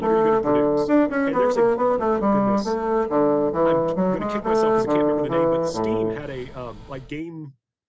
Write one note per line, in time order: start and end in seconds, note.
0.00 0.42 A3
0.42 0.86 D3
0.87 1.09 D4
1.09 1.31 C#4
1.32 1.54 B3
1.55 1.76 A#3
1.76 1.98 B3
1.99 2.20 A3
2.20 2.64 G3
2.64 3.08 A3
3.09 3.52 D3
3.52 3.95 E3
3.95 4.17 F#3
4.19 4.41 G#3
4.43 4.85 A3
4.85 5.28 D3
5.28 5.72 E3
5.73 6.17 A2